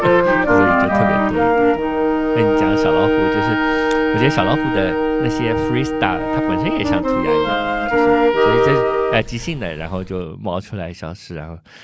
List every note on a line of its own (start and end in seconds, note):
0.00 0.47 F3
0.00 0.22 F4
0.00 0.22 A4
0.00 0.43 C5
0.25 0.45 D#4
0.25 0.45 G4
0.43 0.64 A#3
0.43 0.66 D4
0.43 0.87 F4
0.43 0.86 D5
0.64 0.86 G#3
0.64 0.88 C4
0.86 1.33 G3
0.86 1.10 A#3
0.86 1.31 G4
0.86 1.30 D#5
1.14 1.54 D#4
1.33 1.75 A#3
1.33 7.03 A#4
1.33 1.76 F5
1.54 1.76 D4
1.75 6.13 D#3
1.75 7.90 D#4
1.75 7.42 G5
6.17 6.82 D#4
6.82 7.02 D4
7.02 7.24 C4
7.02 7.90 C5
7.24 7.45 A#3
7.42 7.89 G#3
7.42 8.30 F5
7.90 8.33 A#3
7.90 8.33 D4
7.90 9.21 A#4
8.33 9.20 D#3
8.33 9.20 G4
8.33 9.22 D#5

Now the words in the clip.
所以就特别多一点。哎，你讲小老虎，就是 我觉得小老虎的那些 freestyle，它本身也像涂鸦一样的，就是所以这是哎即兴的，然后就冒出来消失，然后